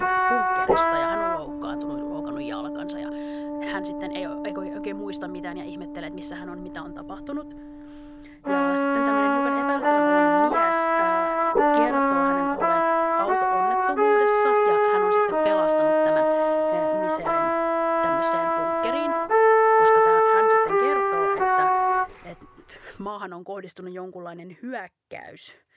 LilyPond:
\new Staff \with { instrumentName = "trombone" } { \time 4/4 \tempo 4 = 87 fis'4 e'4 d'2~ | d'1~ | d'1~ | d'16 cis'2 d'4 e'8.~ |
e'8. d'8 cis'4 e'4 fis'8.~ | fis'16 gis'2 dis'4.~ dis'16~ | dis'4 e'2. | a'2 g'4 fis'4 | }